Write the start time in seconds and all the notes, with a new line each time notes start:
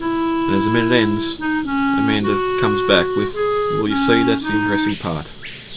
0.00 E4
1.38 D#4
1.63 C#4
2.21 F#4
3.33 G#4
3.85 C#4
4.40 D#4